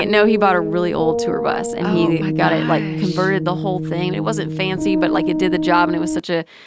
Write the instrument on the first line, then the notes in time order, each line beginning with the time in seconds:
tuba
0.00 G#3
0.96 A#3
1.89 D#3
4.77 D#4